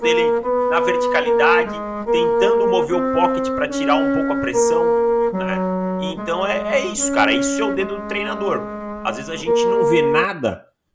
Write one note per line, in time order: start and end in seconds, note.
0.00 0.41 A#3
0.42 1.24 B3
1.24 1.64 A#3
1.64 2.05 G#3
2.05 2.87 A#3
2.88 3.68 C4
3.68 4.50 C#4
4.52 5.32 A#3
5.32 6.14 F#3
6.16 6.96 G#3
6.96 7.77 C#4
7.77 9.42 G#3
9.45 10.25 A#3